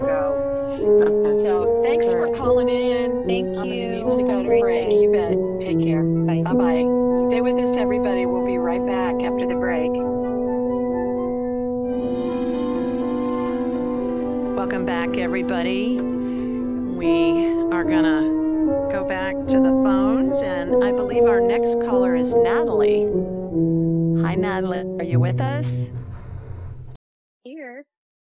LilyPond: \new Staff \with { instrumentName = "tuba" } { \time 4/4 \tempo 4 = 74 cis'4 gis4 ais4 b4 | fis4 b8 ais8 gis8 fis8 e4 | b1~ | b1~ |
b1~ | b4 e'4 dis'4 cis'4 | c'4 cis'8 b8 ais4 b8 ais8 | gis8 fis8 e4 fis4 b,4 | }